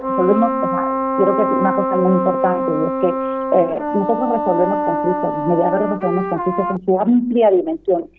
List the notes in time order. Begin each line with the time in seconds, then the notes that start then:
0.00 C4
3.76 D4
6.00 G4
6.37 F4